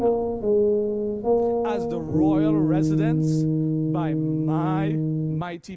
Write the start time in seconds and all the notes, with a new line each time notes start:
0.00 A#3
0.41 G#3
1.23 A#3
2.11 D#3